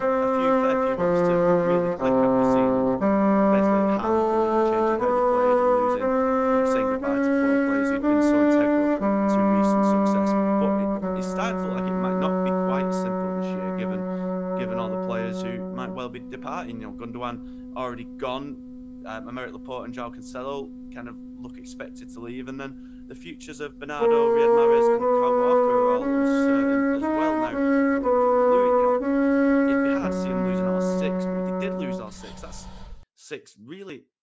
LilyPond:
\new Staff \with { instrumentName = "bassoon" } { \time 4/4 \tempo 4 = 60 c'4 f4 c4 g4 | a4 b4 c'4 cis'4 | d'4 g2 fis4~ | fis1 |
b1~ | b1 | ais4 b4 cis'4 dis'8 cis'8 | b4 cis'4 fis2 | }